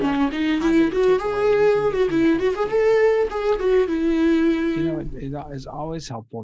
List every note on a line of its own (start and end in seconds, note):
0.00 0.30 C#4
0.32 0.61 D#4
0.61 0.91 E4
0.92 1.19 F#4
1.19 1.93 G#4
1.93 2.08 F#4
2.10 2.39 E4
2.39 2.54 F#4
2.55 2.69 G#4
2.69 3.28 A4
3.30 3.59 G#4
3.59 3.87 F#4
3.87 5.06 E4